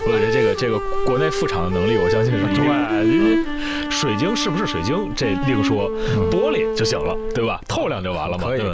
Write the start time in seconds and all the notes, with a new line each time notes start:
0.00 A4
0.54 G4
1.70 A4
2.29 D4
2.89 E4
3.44 D4
5.19 C#4
5.77 A3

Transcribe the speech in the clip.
不是这个这个国内副厂的能力，我相信是一定。对，这水晶是不是水晶这另说，玻璃就行了，对吧？透亮就完了嘛，对吧？